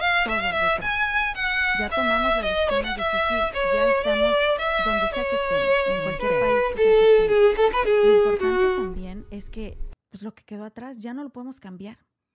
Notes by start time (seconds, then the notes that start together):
0.00 F5
0.28 E5
0.41 F5
0.51 E5
0.81 G#5
1.34 F#5
1.91 E5
2.42 D#5
2.69 C#5
2.84 F#5
2.98 E5
3.53 C#5
4.04 D5
4.58 E5
5.12 C#5
6.19 B4
6.77 A4
7.28 G#4
7.56 A4
7.72 B4
7.85 G#4
8.39 F#4